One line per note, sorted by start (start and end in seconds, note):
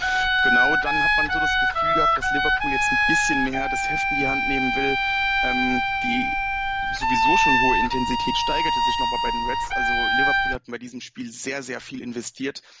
0.00 0.85 F#5
0.85 1.29 G#5
1.29 1.73 F#5
1.74 2.18 E5
2.21 2.59 F#5
2.59 3.48 G#5
3.52 7.00 G5
7.00 7.89 A5
7.90 9.66 A#5
9.70 10.55 G5